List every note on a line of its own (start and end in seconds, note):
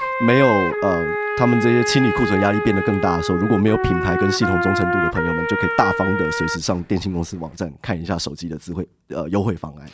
0.00 0.71 C5
0.71 3.64 G#4
3.67 4.40 F#4
4.41 5.15 F4
5.15 6.62 A#4